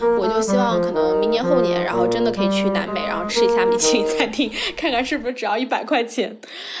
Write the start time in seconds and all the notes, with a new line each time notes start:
0.00 A#3
0.21 A3
0.46 G3
0.68 F3
0.92 D#3
1.42 F3
1.90 A#2
2.35 G3
2.85 G#3
3.34 A#3
3.80 D#3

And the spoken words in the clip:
我就希望可能明年后年，然后真的可以去南美，然后吃一下米其林餐厅， 看看是不是只要一百块钱。